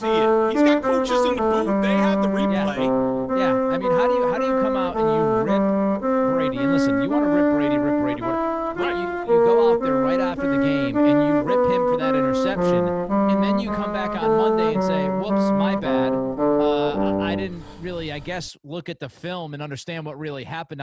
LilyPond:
\new Staff \with { instrumentName = "bassoon" } { \time 4/4 \tempo 4 = 110 a4 d'8 c'8 b8 a8 g4~ | g4 c4 c'4 b4 | c'4 a4 g4 c'4 | cis'4 d'2 e'4 |
f'4 ais4 c'4 cis'4 | d'4 b4 c'4 f4 | g4 gis4 a4 fis4 | g4 c4 d4 g,4 | }